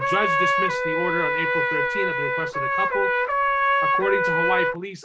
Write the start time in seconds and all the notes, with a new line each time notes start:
0.00 C#5
0.68 B4
2.53 C#5
2.90 B4
3.27 C#5
4.01 B4